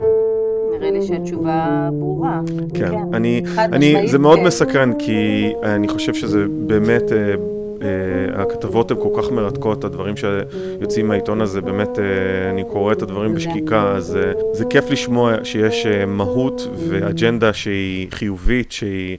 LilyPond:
\new Staff \with { instrumentName = "tuba" } { \time 4/4 \tempo 4 = 111 a4. g8 f8 e8 d4 | e4 f2. | ais8 c'8 d'8 ais16 c'16 ais8 dis'4 dis8~ | dis8 gis2 cis'8 c'8 ais8 |
fis8 gis4 cis2 fis8 | gis8 ais8 fis8 b4. ais8 gis8 | fis8 e8 dis8 b8 gis8 a8 b4~ | b4 ais4 b4 e4 | }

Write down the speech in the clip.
נראה לי שהתשובה ברורה. כן, כן. אני, אני, זה מאוד כן. מסקרן, כי אני חושב שזה באמת, אה, אה, הכתבות הן כל כך מרתקות, הדברים שיוצאים מהעיתון הזה, באמת, אה, אני קורא את הדברים תודה. בשקיקה, אז אה, זה כיף לשמוע שיש אה, מהות ואג'נדה שהיא חיובית, שהיא...